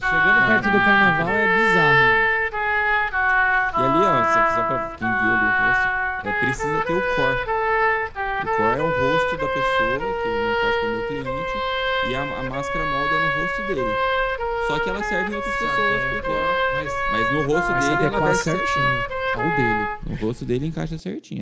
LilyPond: \new Staff \with { instrumentName = "oboe" } { \time 4/4 \tempo 4 = 96 fis'4 g'4 a'2 | gis'4 fis'4 e'2 | fis'2 gis'8 a'8 b'4 | a'4 g'8 a'8 b'4 c''4 |
ais'2 c''2 | cis''2 c''4 ais'4 | gis'8 cis''4. c''4 cis''4 | f'4 ais'8 cis''4 c''8 gis'4 | }